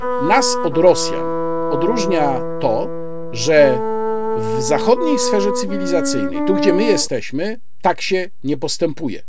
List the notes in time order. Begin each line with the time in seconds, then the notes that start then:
0.00 B3
0.70 E3
3.55 A3
4.93 B3
5.67 C#4
6.32 D4